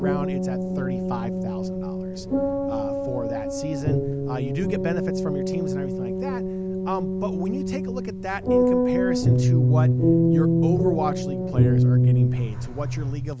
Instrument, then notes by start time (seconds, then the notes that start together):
tuba
0.00 F#3
2.31 C#4
3.86 C#3
4.62 F#3
8.46 B3
9.23 B2
9.99 E3
10.77 F#3
11.56 B2